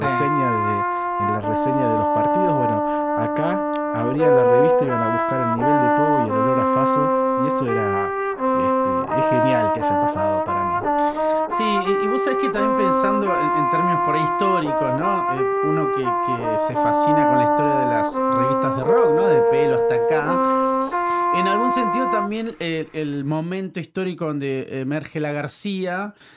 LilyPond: \new Staff \with { instrumentName = "trombone" } { \time 4/4 \tempo 4 = 86 f'2 d'2~ | d'2 b4 e'4 | d'4 c'2 g'4 | c'4 dis'4 d'8 dis'8 f'8 d'8 |
dis'8 f'8 g'4 c'4 f'4~ | f'4 dis'8 f'8 g'4 f'8 dis'8 | d'2 c'4 ais4~ | ais4 c'4 f'2 | }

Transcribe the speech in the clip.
reseña de en la reseña de los partidos. Bueno, acá abrían la revista, iban a buscar el nivel de pogo y el olor a faso y eso era este, es genial que haya pasado para mí. Sí, y, y vos sabés que también pensando en, en términos por ahí históricos, ¿no? Eh, uno que, que se fascina con la historia de las revistas de rock, ¿no? De pelo hasta acá. En algún sentido también el, momento histórico donde emerge la García,